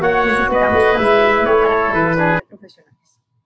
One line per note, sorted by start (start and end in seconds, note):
0.00 0.48 A#3
0.00 0.96 F#4
0.00 0.49 C#5
0.00 0.49 F#5
0.48 0.72 B3
0.48 1.67 B4
0.48 0.98 D#5
0.72 0.96 A3
0.97 1.45 G#3
0.97 2.16 E4
0.97 1.45 E5
1.45 1.92 A3
1.45 1.93 C#5
1.67 2.15 A4
1.92 2.39 E3
1.92 2.40 B4
2.17 2.40 D4
2.17 2.40 G#4